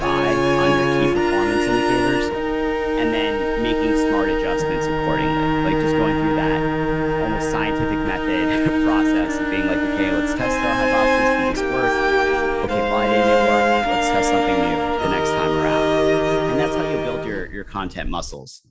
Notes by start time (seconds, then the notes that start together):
0.00 C#3 F4 C#5 G#5
1.14 D4 A#4 A#5
2.30 D#4 G5
4.59 D#3
8.09 D#4
9.26 D4
10.38 C4 C5 G#5
11.55 A#3 G4 G5
12.68 G#3 C5 F5
13.83 A#3 D4 A#4
14.98 D#3 G4 D#5